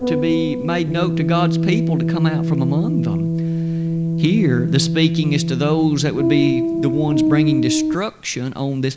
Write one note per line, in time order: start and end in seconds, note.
0.00 0.86 B3
0.86 6.16 E3
6.18 7.06 E4
7.07 7.95 D#4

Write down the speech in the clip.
to be made note to God's people to come out from among them. Here, the speaking is to those that would be the ones bringing destruction on this